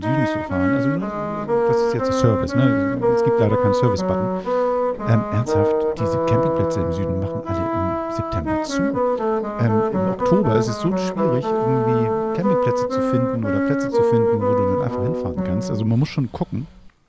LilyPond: \new Staff \with { instrumentName = "bassoon" } { \time 4/4 \tempo 4 = 121 dis'4 cis'4 gis4 ais4 | c'4 cis'4 ais4 b4 | fis4 b4 gis4 dis4 | e2. e'4~ |
e'4 dis'8 cis'8 b8 a8 gis8 a8 | fis8 b8 a8 gis8 fis8 e8 a4~ | a4 b4 c'4 cis'4 | ais4 b4 b,4 fis4 | }